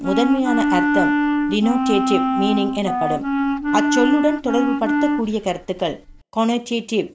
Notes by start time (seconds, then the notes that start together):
0.00 C#4
0.41 D4
1.59 C4
2.81 B3
3.19 C#4
3.60 D4
4.42 C#4
4.81 D4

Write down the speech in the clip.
முதன்மையான அர்த்தம் டினோட்டேட்டிவ் மீனிங் எனப்படும். அச்சொல்லுடன் தொடர்பு படுத்தக்கூடிய கருத்துக்கள் கொனோட்டேட்டிவ்